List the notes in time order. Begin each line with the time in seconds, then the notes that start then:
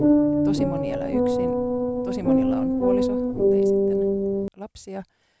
0.00 D4
0.57 C#4
1.12 B3
2.24 C4
2.79 B3
3.37 G3